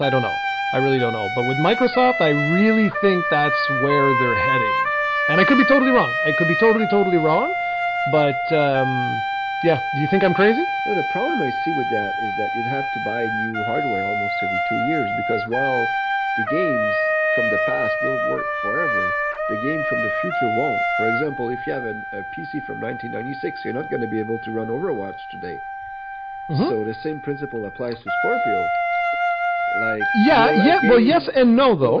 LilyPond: \new Staff \with { instrumentName = "trumpet" } { \time 4/4 \tempo 4 = 62 g''4 fis''4 e''4 d''4 | c''4 d''4 dis''4 f''4~ | f''4 g''2.~ | g''2 f''2 |
g''4 dis''2 d''4 | dis''4 f''4 g''2~ | g''1~ | g''4 f''2 g''4 | }